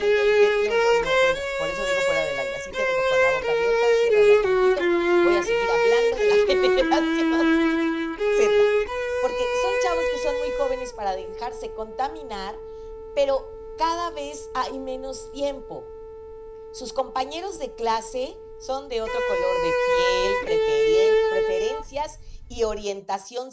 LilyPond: \new Staff \with { instrumentName = "violin" } { \time 4/4 \tempo 4 = 88 gis'4 ais'8 c''8 cis''2 | c''4 ais'4 gis'8 fis'8 f'4 | ais'4 gis'8 fis'8 e'2 | gis'4 b'2. |
a'1~ | a'1~ | a'1 | b'2 a'2 | }